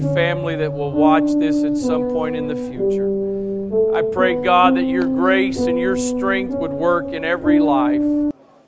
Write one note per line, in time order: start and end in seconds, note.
0.00 0.92 C#4
0.92 1.82 D4
1.82 2.74 B3
2.78 3.70 G3
3.70 4.16 A3
4.17 4.62 B3
4.62 5.54 C4
5.56 6.49 B3
6.49 7.41 C#4
7.43 8.31 D4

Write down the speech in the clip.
family that will watch this at some point in the future. I pray, God, that your grace and your strength would work in every life.